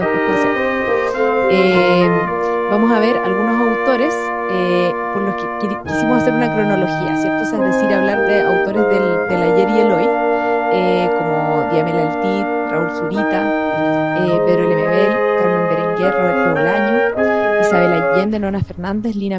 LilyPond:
<<
  \new Staff \with { instrumentName = "trumpet" } { \time 4/4 \tempo 4 = 105 dis''2 f''4. dis''8 | d''1~ | d''2~ d''16 g''4.~ g''16~ | g''4~ g''16 gis''4 g''4 f''8.~ |
f''1~ | f''2. g''4~ | g''4 dis''2. | f''4 g''4 gis''4 f''4 | }
  \new Staff \with { instrumentName = "horn" } { \time 4/4 ais'4 c''2 ais'8 a'8 | ais'1~ | ais'1~ | ais'4~ ais'16 c''4 g'4 c''8.~ |
c''16 ais'2.~ ais'8.~ | ais'1~ | ais'4 c''2. | cis''2 dis''4. cis''8 | }
  \new Staff \with { instrumentName = "trombone" } { \time 4/4 g'2 c'4 f'4~ | f'1~ | f'2~ f'16 dis'4.~ dis'16~ | dis'1~ |
dis'16 d'2.~ d'8.~ | d'2. dis'4~ | dis'2 gis'2~ | gis'4 ais'4 gis'2 | }
  \new Staff \with { instrumentName = "tuba" } { \time 4/4 dis'8 d'8 c'8 ais8 a8 g8 f4 | ais1~ | ais2~ ais16 dis4.~ dis16~ | dis16 dis'4 c'4 ais4 gis8.~ |
gis16 ais2.~ ais8.~ | ais2. dis'4 | dis4 gis2. | cis'8 c'8 ais4 c'8 gis8 cis'4 | }
>>